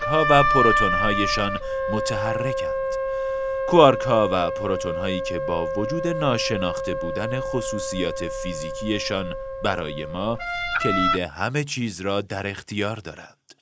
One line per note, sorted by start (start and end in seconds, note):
0.00 1.60 D5
1.60 10.39 C5
10.39 10.79 F5
10.79 11.17 E5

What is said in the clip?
ها و پروتون هایشان متحرکند. کوارک ها و پروتون هایی که با وجود ناشناخته بودن خصوصیات فیزیکیشان برای ما کلید همه چیز را در اختیار دارند.